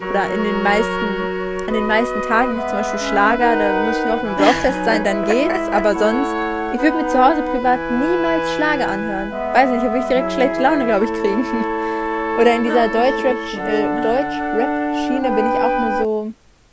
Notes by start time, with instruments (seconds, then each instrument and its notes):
0.00 bassoon F#3, clarinet F#4, oboe A#4, flute C#5
1.67 bassoon B3, oboe B4, flute D#5
2.52 bassoon G#3, clarinet B3, flute E5
2.99 clarinet C#4
3.36 bassoon D#3, clarinet D#4, flute F#5
4.22 bassoon E3, clarinet E4, flute G#5
4.65 bassoon F#3, clarinet D#4
5.04 bassoon G#3, clarinet E4, flute E5
5.92 bassoon A3, oboe C#5, flute F#5
6.74 bassoon B3, clarinet D#4, oboe B4
7.61 bassoon E3, clarinet E4, flute G#5
9.30 bassoon G#3, clarinet B3, flute E5
10.13 bassoon F#3, clarinet E4, oboe G#4
10.53 bassoon E3
10.97 bassoon A3, oboe A4, flute C#5
13.52 bassoon D3, clarinet D4, flute F#5
14.37 bassoon D4
15.21 bassoon B3, oboe B4, flute G5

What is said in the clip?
Oder in den meisten, an den meisten Tagen, nicht zum Beispiel Schlager, da muss ich nur auf einem Dorffest sein, dann geht's. Aber sonst, ich würde mir zu Hause privat niemals Schlager anhören. Weiß nicht, würde ich direkt schlechte Laune, glaube ich, kriegen. Oder in dieser Ah, ich- Deutschrap, ich nicht. äh, Deutsch-Rap-Schiene bin ich auch nur so,